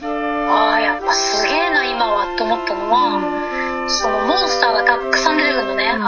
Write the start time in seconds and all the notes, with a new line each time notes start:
0.00 D4 A4 D5 F5
0.99 E4 G4 C5 G5
1.99 F4 A5
2.49 E4
2.98 D4 D5
3.49 C4
3.98 B3 G4 G5
4.48 F5
4.99 C4 C5 E5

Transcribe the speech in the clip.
ああやっぱすげえな今はって思ったのは、うん。そのモンスターがたくさん出てくるのね、うん。